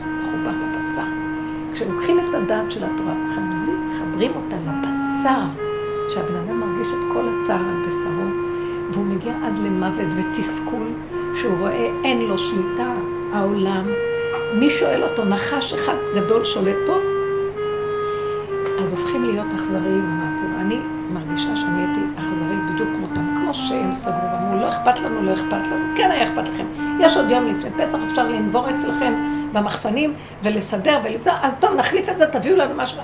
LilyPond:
\new Staff \with { instrumentName = "clarinet" } { \time 4/4 \tempo 4 = 65 dis'2 f'4 dis'4~ | dis'4 cis'4 gis'4 f'4~ | f'2 dis'2 | f'2. ais'4~ |
ais'4 gis'4 g'4 gis'4 | g'8 f'8 dis'2 d'4 | dis'4 d'8 c'8 ais4 dis'4~ | dis'4 d'4 dis'4 d'4 | }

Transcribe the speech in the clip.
מחובר לבשר. כשלוקחים את הדעת של התורה, מחברים, מחברים אותה לבשר, שהבן אדם מרגיש את כל הצער על בשרו, והוא מגיע עד למוות ותסכול, שהוא רואה אין לו שליטה, העולם. מי שואל אותו, נחש אחד גדול שולט פה? אז הופכים להיות אכזריים, אמרתי לו. אני מרגישה שאני הייתי אכזרית בדיוק כמותם, כמו שהם סגרו ואמרו, לא אכפת לנו, לא אכפת לנו. כן היה אכפת לכם. יש עוד יום לפני פסח, אפשר לנבור אצלכם במחסנים ולסדר ולבדוק, אז טוב, נחליף את זה, תביאו לנו משהו.